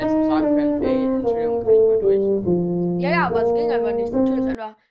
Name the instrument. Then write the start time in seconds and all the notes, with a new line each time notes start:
tuba
0.00 D#4
0.40 D4
0.83 C4
1.23 A#3
1.64 A3
2.01 G3
2.45 F3
3.30 A#3
4.13 C4